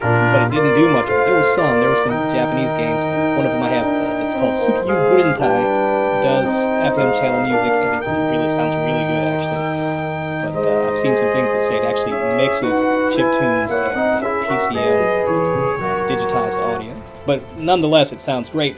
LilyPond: <<
  \new Staff \with { instrumentName = "trumpet" } { \time 4/4 \tempo 4 = 114 ais'4 d''4 f''4 d''4 | g''1~ | g''4~ g''16 f''4 g''4.~ g''16~ | g''4~ g''16 f''2 g''8.~ |
g''1 | dis''2. e''4 | fis''4 gis''4 fis''4 e''4 | dis''4 cis''2. | }
  \new Staff \with { instrumentName = "horn" } { \time 4/4 f'4 ais'4 c''4 ais'4~ | ais'1~ | ais'16 c''2 b'4.~ b'16~ | b'16 c''2 ais'4.~ ais'16~ |
ais'1 | c''2. cis''4 | b'2 cis''8 dis''8 gis'8 ais'8 | b'2 ais'2 | }
  \new Staff \with { instrumentName = "trombone" } { \time 4/4 d'4 f'2. | dis'1~ | dis'4~ dis'16 gis'4 d'4.~ d'16~ | d'16 dis'2 d'4 dis'8.~ |
dis'1~ | dis'4 gis'2. | fis'4 e'4. dis'8 e'8 fis'8 | gis'2 fis'2 | }
  \new Staff \with { instrumentName = "tuba" } { \time 4/4 ais,4 ais4 a4 ais4 | dis2 dis'4~ dis'16 d'8.~ | d'16 c'8 ais8 gis4 g4.~ g16~ | g16 c'4 gis4 ais4 dis8.~ |
dis1 | gis2. cis'4 | dis'4 e'4 ais8 c'8 cis'4 | gis8 fis8 e8 cis8 fis2 | }
>>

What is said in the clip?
but it didn't do much of it. There was some. There were some Japanese games. One of them I have uh, that's called Tsukiyu Gurentai does FM channel music, and it really sounds really good actually but uh, I've seen some things that say it actually mixes chip tunes and uh, PCM um, digitized audio. But nonetheless, it sounds great.